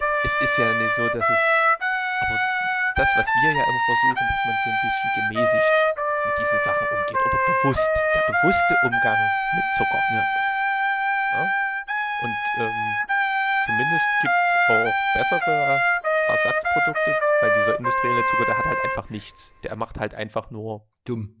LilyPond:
\new Staff \with { instrumentName = "trumpet" } { \time 4/4 \tempo 4 = 101 d''2 e''4 fis''4~ | fis''4 g''8 a''8 ais''4 g''4~ | g''4 dis''4 d''2 | c''4 dis''4 f''4 g''4~ |
g''1 | gis''2 g''4 gis''4 | f''4 g''4 f''4 dis''4 | f''8 dis''8 d''4 c''2 | }